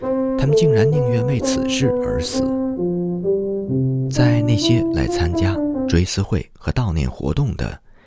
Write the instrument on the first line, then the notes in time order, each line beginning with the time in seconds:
tuba
0.02 C4
0.47 A3
0.91 B3
1.40 C4
1.81 B3
2.32 C4
2.77 F3
3.23 G3
3.68 C3
4.15 D4
4.61 E4
5.07 F4
5.32 E4
5.54 D4
5.73 C4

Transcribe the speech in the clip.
他们竟然宁愿为此事而死。在那些来参加。”追思会和悼念活动的